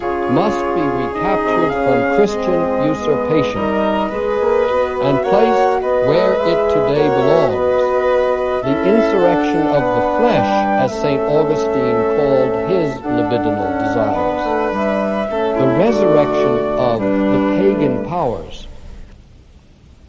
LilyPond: <<
  \new Staff \with { instrumentName = "flute" } { \time 4/4 \tempo 4 = 106 cis''2 dis''4 f''4 | dis''1~ | dis''8. e''8 fis''4 dis''4 e''8.~ | e''16 fis''8 e''8 dis''2 e''8.~ |
e''16 fis''2 g''4 e''8.~ | e''2. fis''4~ | fis''2 e''2 | d''2 b'2 | }
  \new Staff \with { instrumentName = "violin" } { \time 4/4 gis'1~ | gis'2~ gis'16 ais'4 b'8.~ | b'4~ b'16 cis''4 b'4.~ b'16~ | b'16 cis''4 b'2 a'8.~ |
a'4~ a'16 b'2 a'8.~ | a'1~ | a'4 b'2 a'8 e'8 | fis'2 d'2 | }
  \new Staff \with { instrumentName = "horn" } { \time 4/4 f'2 dis'4 cis'4 | c'4~ c'16 b4 dis'4 gis'8.~ | gis'16 fis'2. gis'8.~ | gis'16 fis'2. e'8.~ |
e'16 d'2. cis'8.~ | cis'2. d'4~ | d'2. cis'4 | a2 g4 a4 | }
  \new Staff \with { instrumentName = "bassoon" } { \time 4/4 cis2~ cis8 c8 cis4 | gis2~ gis16 g4 gis8 ais16~ | ais16 b4 ais4 b8 a8 gis8.~ | gis16 ais4 b2 cis'8.~ |
cis'16 d'4 b4 g4 a8.~ | a2. d'4 | cis'4 b8 a8 g4 a4 | d2 g2 | }
>>